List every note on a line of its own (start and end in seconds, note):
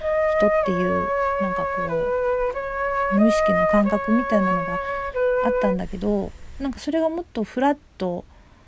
0.00 0.62 D#5
0.62 1.88 C#5
1.88 2.52 B4
2.53 3.18 C#5
3.18 3.82 D#5
3.84 5.13 C#5
5.13 5.78 B4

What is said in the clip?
人っていうなんかこう無意識の感覚みたいなのがあったんだけどなんかそれがもっとフラット